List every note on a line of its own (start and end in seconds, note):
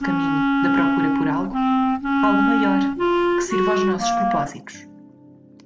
0.00 1.49 C#4
1.51 2.00 C4
2.00 2.96 C#4
2.96 3.46 F4
3.47 3.96 F#4
3.96 4.46 A#3